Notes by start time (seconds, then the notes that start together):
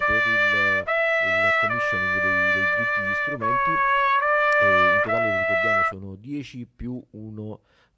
0.00 D5
0.86 E5
1.69 D5
3.40 C#5
4.20 D5
5.07 E5